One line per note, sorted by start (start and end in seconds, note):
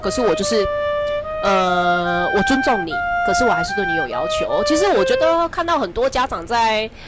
0.00 0.40 D#5
0.40 1.22 D5
1.22 1.63 D#5
1.64 2.04 F5
2.04 2.85 G5
2.89 3.67 F5
3.67 4.08 G5
4.09 4.47 D#5
4.47 4.88 D5
4.92 5.33 C5